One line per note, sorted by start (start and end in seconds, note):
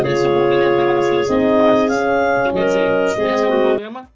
0.00 1.25 C#3
0.00 1.28 F4
0.00 2.52 G#4
0.00 1.28 C#5
1.28 1.89 C4
1.28 1.90 D#4
1.28 1.89 D#5
1.89 2.51 C#4
1.89 3.16 C#4
1.89 2.51 F5
2.52 3.15 F#3
2.52 3.17 A#4
2.52 3.78 D#5
3.16 3.78 G#3
3.16 3.78 C4
3.16 3.48 G#4
3.48 3.78 F#4